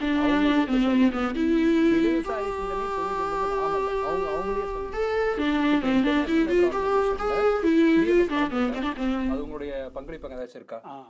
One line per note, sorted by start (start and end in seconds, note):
0.00 0.67 D4
0.67 1.11 C4
1.12 1.34 B3
1.34 2.24 E4
2.24 4.93 G4
4.93 5.37 A4
5.37 5.81 D4
5.81 6.03 C4
6.03 6.25 D4
6.27 6.48 E4
6.48 6.71 F4
6.72 7.16 G4
7.18 7.63 G#4
7.63 8.06 E4
8.06 8.28 F4
8.29 8.50 D4
8.50 8.73 B3
8.74 8.82 C4
8.82 8.93 D4
8.96 9.41 C4